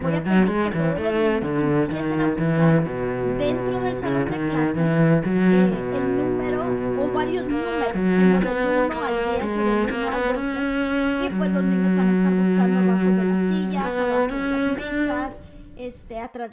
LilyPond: \new Staff \with { instrumentName = "cello" } { \time 4/4 \tempo 4 = 126 e8 fis8 gis8 e8 a4 d4 | dis4 e4 b,2~ | b,8 cis8 dis4 e4 fis4 | b,2.~ b,8. ais16~ |
ais8. fis4 b4 ais4 gis16~ | gis8. ais8 b8 cis'2 fis16~ | fis1~ | fis4 b4 cis'4 d'4 | }